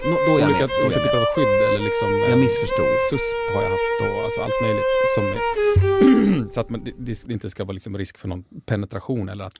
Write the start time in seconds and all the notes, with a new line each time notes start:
0.00 C5
0.41 A#4
0.68 C5
0.91 D5
1.34 C5
1.78 A#4
2.66 C5
3.12 A#4
4.46 C5
5.34 A#4
5.55 G#4
5.81 G4